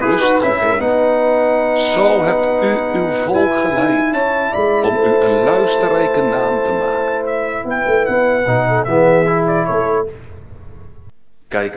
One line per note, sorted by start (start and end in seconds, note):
0.00 0.20 E4
0.00 0.09 G#4
0.00 0.21 G#4
0.00 0.41 B4
0.09 0.60 B4
0.20 0.41 D#4
0.20 0.41 F#4
0.42 0.79 C#4
0.42 0.80 E4
0.42 0.80 E5
0.61 0.81 A#4
0.79 3.31 B3
0.79 3.31 D#4
0.79 4.13 B4
0.79 3.32 F#5
3.31 8.44 E4
3.31 3.73 E4
3.31 4.13 G#5
3.73 4.11 D#4
4.11 4.52 C#4
4.11 4.51 C#5
4.11 4.53 A5
4.51 4.93 G#3
4.51 4.91 D5
4.51 4.84 B5
4.84 7.25 A5
4.93 7.64 A3
4.93 7.65 C5
7.25 7.66 E5
7.64 7.84 B3
7.64 8.67 B4
7.64 8.05 G5
7.86 8.06 A3
8.05 8.46 B3
8.05 8.84 F#5
8.46 8.87 B2
8.46 8.86 D#4
8.67 8.87 A4
8.84 9.67 E3
8.84 9.25 B3
8.84 9.66 G#4
8.84 9.44 E5
9.25 10.06 E4
9.46 9.66 D5
9.66 10.10 A3
9.66 10.07 A4
9.66 10.06 C#5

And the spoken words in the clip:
rust gegeven. Zo hebt u uw volk geleid om u een luisterrijke naam te maken. Kijk